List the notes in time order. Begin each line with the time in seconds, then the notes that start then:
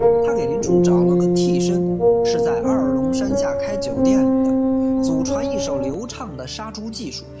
0.00 A#3
0.67 F3
1.99 A#3
2.62 C4
3.29 C#4
3.96 C4
5.27 C#4